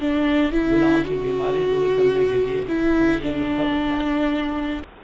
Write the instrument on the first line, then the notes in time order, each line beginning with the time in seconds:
viola
0.00 D4
0.51 E4
1.04 F#4
2.67 E4
3.21 D4